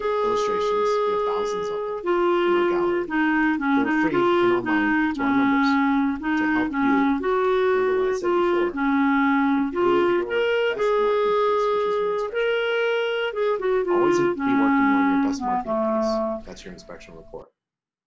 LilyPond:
\new Staff \with { instrumentName = "clarinet" } { \time 4/4 \tempo 4 = 117 gis'1 | f'2 dis'4 cis'8 dis'8 | f'4 dis'4 cis'2 | dis'4 cis'4 fis'2 |
f'4 cis'2 f'4 | ais'4 gis'2. | ais'2 gis'8 fis'8 f'4 | cis'2 b8 a4. | }